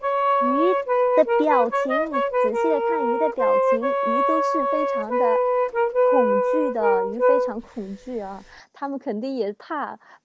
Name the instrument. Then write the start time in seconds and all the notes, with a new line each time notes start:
saxophone
0.00 C#5
0.85 B4
1.25 A#4
1.47 B4
1.69 C#5
1.87 D#5
2.10 C#5
2.30 B4
2.50 A#4
3.37 C5
3.79 C#5
5.08 B4
5.72 A#4
5.92 B4
6.77 A#4
7.16 B4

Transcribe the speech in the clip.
鱼的表情，你仔细的看鱼的表情，鱼都是非常的恐惧的，鱼非常恐惧啊，他们肯定也怕